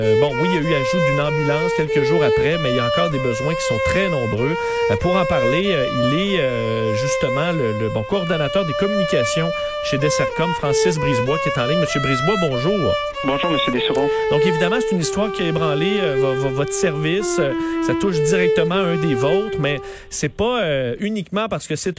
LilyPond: \new Staff \with { instrumentName = "violin" } { \time 4/4 \tempo 4 = 96 a'8 ais'8 c''4 ais'4 a'4 | d''4 c''2 ais'4 | c''4 d''4 c''2~ | c''4 d''2. |
c''8 ais'8 a'8 b'8 cis''8 d''8 e''4 | d''4 cis''4 a'2 | g'2.~ g'8 f'8 | e'4 a'4 g'2 | }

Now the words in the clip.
bon, oui, il y a eu ajout d'une ambulance quelques jours après, mais il y a encore des besoins qui sont très nombreux. pour en parler, il est justement le, le, bon coordonnateur des communications chez Dessercom, Francis Brisebois, qui est en ligne. Monsieur Brisebois, bonjour. Bonjour, Monsieur. Donc, évidemment, c'est une histoire qui a ébranlé euh, votre service. Euh, ça touche directement un des vôtres, mais c'est pas euh, uniquement parce que c'est